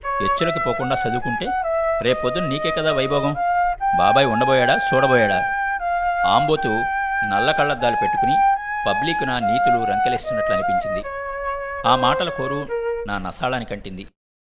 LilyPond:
\new Staff \with { instrumentName = "flute" } { \time 4/4 \tempo 4 = 147 cis''4 e''4 fis''4 gis''8 fis''8 | e''4 dis''2.~ | dis''16 f''4 g''4 gis''4 g''8.~ | g''2~ g''16 f''4.~ f''16 |
g''2. gis''4 | g''4 gis''2 f''4 | fis''4 dis''4 f''8 dis''8 cis''4~ | cis''4 c''4 cis''4 ais'4 | }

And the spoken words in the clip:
ఎచ్చులకి పోకుండా చదువుకుంటే రేపొద్దున నీకే కదా వైభోగం? బాబాయ్ ఉండబోయాడా? చూడబోయాడా? ఆంబోతు నల్ల కళ్ళద్దాలు పెట్టుకుని పబ్లికున నీతులు రంకెలేస్తున్నట్లు అనిపించింది. ఆ మాటల కోరు నా నసాళానికంటింది